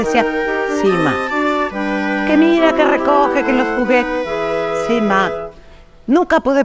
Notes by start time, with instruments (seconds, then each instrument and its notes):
0.00 bassoon D#3, clarinet D#4 G5, viola A#4
0.44 bassoon D#4, clarinet G4
0.67 bassoon D4
0.75 clarinet A#5
0.85 bassoon C4, viola D#5, clarinet A5
1.28 bassoon D4, clarinet F#4, viola D5
1.69 bassoon G3, clarinet D4 G5, viola B4
2.55 bassoon C4, clarinet E4 E5, viola G4
2.75 viola F#4, clarinet D#5
2.98 viola G4, clarinet E5
3.21 bassoon B3, clarinet F#5
3.38 bassoon A3, viola C5
3.81 bassoon B3, clarinet D#4, viola B4
4.24 bassoon E3, clarinet G#4 E5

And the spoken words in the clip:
decía? Sí. Que mira, que recoge, que los juguetes. Sí, ma. Nunca pude